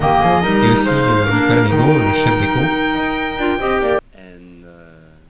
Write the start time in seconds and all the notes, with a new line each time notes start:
0.00 D#3 A#3 G4 D#5
0.21 F3 G#4
0.41 G3 D#4 A#4
0.84 G#3 C5 F5
1.28 A#3 D4 A#4
1.67 D#3 D#4 G5
2.95 D#4
3.37 D4 F4
3.59 C4 G4 D#5
3.81 A#3 D5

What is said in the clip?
et aussi euh, Nicolas Migo, le chef déco.